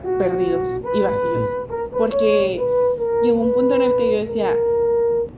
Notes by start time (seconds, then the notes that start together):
0.04 F#4
0.83 B4
1.69 A#4
1.92 B4
2.10 C#5
2.56 B4
2.97 A#4
3.36 B4
4.25 A#4